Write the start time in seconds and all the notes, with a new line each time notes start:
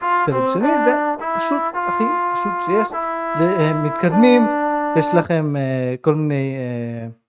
0.01 F4
0.31 C4
0.60 D4
1.20 E4
1.74 F4
2.92 E4
4.11 D4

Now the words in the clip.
מתקדם שני, זה פשוט הכי פשוט שיש, אה, מתקדמים, יש לכם אה, כל מיני אה,